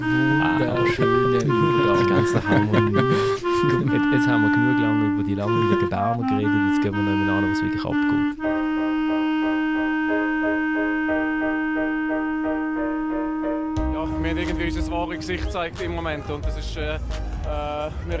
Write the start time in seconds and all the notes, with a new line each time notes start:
0.00 D#4
0.71 F4
0.97 G4
1.45 F4
2.41 D#4
2.70 F4
2.90 G4
3.40 F4
3.84 D4
5.43 F4
5.92 A#3
6.18 C4
6.40 D4
6.89 D#4
7.87 D4
8.36 D#4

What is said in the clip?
für ein wunderschöner Übergang. Die ganze Harmonie. jetzt, jetzt, haben wir genug lange über die langweiligen Berner geredet, jetzt gehen wir noch mal an, was wirklich abgeht. Mir hat irgendwie unser wahres Gesicht gezeigt im Moment und das ist äh, äh, mir